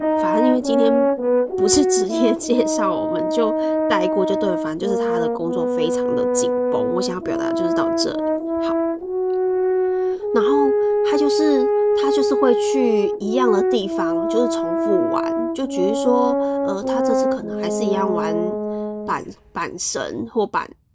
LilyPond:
\new Staff \with { instrumentName = "horn" } { \time 4/4 \tempo 4 = 100 dis'4 cis'4 b8 fis'4 e'8 | dis'1 | ais4 b2. | e'4. dis'8 e'4 fis'4~ |
fis'4 gis'2.~ | gis'2 fis'4 e'4~ | e'2 cis'2 | c'4 gis2. | }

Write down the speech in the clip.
反正因为今天。不是职业介绍，我们就带过就对，反正就是他的工作非常的紧绷。我想要表达就是到这里好，然后他就是他就是会去一样的地方，就是重复玩。就举例说，呃，他这次可能还是一样玩板板神或板